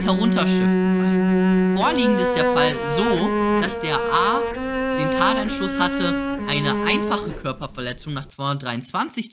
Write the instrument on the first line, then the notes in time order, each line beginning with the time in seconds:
cello
0.00 F#3
1.83 B3
2.72 A#3
3.18 G#3
3.66 A#3
4.55 C4
5.47 C#4
6.38 G#3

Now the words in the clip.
Herunterstiftenfall. Vorliegend ist der Fall so, dass der A den Tatentschluss hatte, eine einfache Körperverletzung nach 223